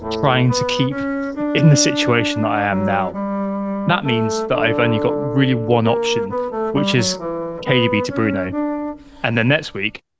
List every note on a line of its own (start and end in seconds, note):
0.00 0.45 A2
0.48 0.89 B3
0.89 1.34 C#4
1.34 2.69 D4
2.70 3.12 F#3
3.12 4.02 G3
4.03 4.48 A3
4.51 5.82 D3
5.82 6.27 A#3
6.29 6.50 B3
6.50 6.73 A3
6.73 6.96 G3
6.96 7.18 F#3
7.18 7.63 E3
7.63 8.08 B3
8.08 8.51 C#4
8.51 8.96 D4